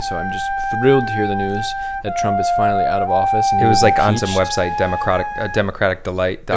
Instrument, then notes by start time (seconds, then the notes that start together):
flute
0.00 G5
2.05 F5
3.05 G5
4.07 G#5